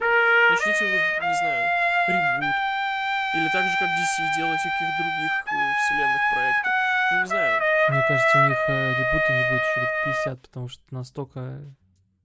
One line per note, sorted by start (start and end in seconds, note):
0.00 0.59 A#4
0.59 1.20 D#5
1.20 2.41 F5
2.41 5.44 G5
5.45 6.63 G#5
6.63 7.24 F#5
7.29 7.60 E5
7.60 7.90 D#5
7.91 8.49 E5
8.49 10.31 D#5